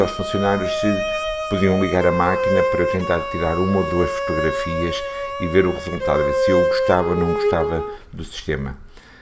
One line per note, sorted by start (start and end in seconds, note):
0.00 1.99 D#5
1.99 2.99 C5
3.00 5.99 C#5
5.99 6.96 C5
6.96 7.96 G#4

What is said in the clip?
aos funcionários se podiam ligar a máquina para eu tentar tirar uma ou duas fotografias e ver o resultado, ver se eu gostava ou não gostava do sistema.